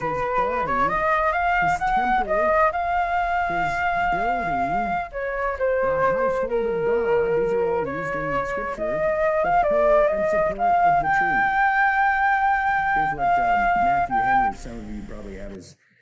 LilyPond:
\new Staff \with { instrumentName = "flute" } { \time 4/4 \tempo 4 = 132 b'4. cis''8 dis''4 f''4 | fis''4 dis''4 f''2~ | f''2.~ f''16 cis''8.~ | cis''16 c''2 ais'4.~ ais'16~ |
ais'4~ ais'16 cis''2 dis''8.~ | dis''8. f''8 d''4 dis''4 f''8.~ | f''16 g''2.~ g''8.~ | g''4 f''2 g''4 | }